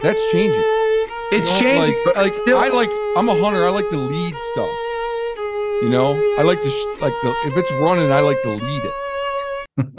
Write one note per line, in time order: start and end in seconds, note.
0.00 1.07 A4
1.08 2.15 A#4
2.17 4.31 G#4
4.32 5.35 A#4
5.35 6.96 G#4
6.99 7.50 A#4
7.50 8.57 C5
8.59 9.66 C#5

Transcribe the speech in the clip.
That's changing. It's you know, changing, like, but like still, I like. I'm a hunter. I like to lead stuff. You know, I like to sh- like the if it's running, I like to lead it.